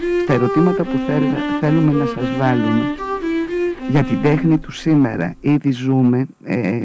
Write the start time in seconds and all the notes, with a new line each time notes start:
0.00 F4
0.27 G4
0.85 C4
1.35 D4
1.62 C4
1.92 A#3
2.18 C4
2.43 D4
2.97 G4
3.21 E4
3.48 F4
3.78 C4